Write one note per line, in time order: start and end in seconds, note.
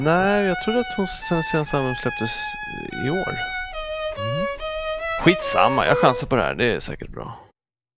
0.00 1.20 F#5
1.20 1.62 A5
1.65 2.89 G#5
2.89 3.72 F#5
3.72 4.14 D#5
4.15 4.57 C#5
4.59 5.00 D#5
5.00 5.21 E5
5.23 5.41 D#5
5.41 5.83 C#5
5.83 6.25 B4